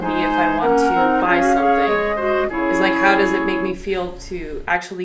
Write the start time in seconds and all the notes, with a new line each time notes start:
0.00 G#3 D#4 C5 G#5
0.59 A#3 C#4 A#4 F#5
0.95 C4 D#4
1.24 C#4 F4 G#4 F5
1.39 F#4
1.56 G#4 C#5
1.86 G#3 D#5
2.15 F#4 C5
2.49 C#3 E4 G#4 C#5